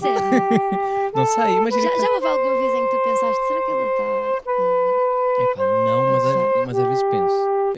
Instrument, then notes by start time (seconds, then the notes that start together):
saxophone
0.00 G4
1.12 A4
1.69 B4
2.19 C5
4.44 B4
5.56 C5
6.68 G4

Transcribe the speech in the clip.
sério. Não sei, imagina. já, que já houve alguma vez em que tu pensaste, será que ela está. uh, Epá, não, a mas, a- mas às vezes penso.